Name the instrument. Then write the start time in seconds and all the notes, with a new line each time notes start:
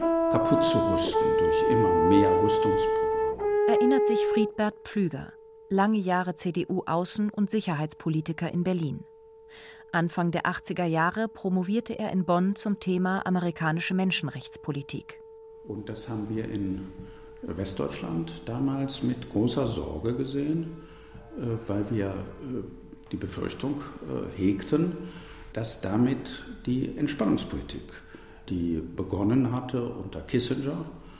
horn
0.00 E4
1.12 A4
3.39 G#4
4.52 A4